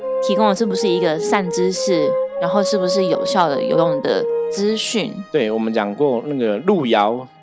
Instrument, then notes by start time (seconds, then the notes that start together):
horn
0.00 C5
0.58 A#4
1.14 G#4
1.43 A#4
1.74 C5
2.29 C#5
3.46 C5
4.05 A#4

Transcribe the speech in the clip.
提供的是不是一个善知识，然后是不是有效的、有用的资讯？对我们讲过那个路遥。